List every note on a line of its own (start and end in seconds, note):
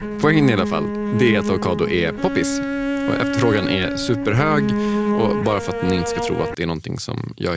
0.00 2.17 G#3
2.17 4.35 C#4
4.38 5.45 G#3
5.45 6.54 A#3